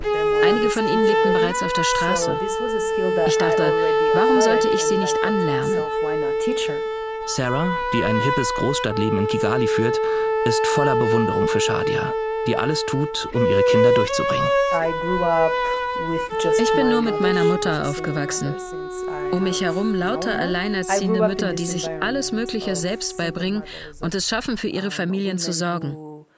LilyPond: \new Staff \with { instrumentName = "violin" } { \time 4/4 \tempo 4 = 81 gis'4 a'4 b'4 a'4~ | a'1~ | a'2 b'2 | a'1~ |
a'2 b'4 cis''4 | b'2 a'4 gis'4 | fis'1~ | fis'1 | }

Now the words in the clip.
Einige von ihnen lebten bereits auf der Straße. Ich dachte, warum sollte ich sie nicht anlernen? Sarah, die ein hippes Großstadtleben in Kigali führt, ist voller Bewunderung für Shadia die alles tut, um ihre Kinder durchzubringen. Ich bin nur mit meiner Mutter aufgewachsen. Um mich herum lauter alleinerziehende Mütter, die sich alles Mögliche selbst beibringen und es schaffen, für ihre Familien zu sorgen.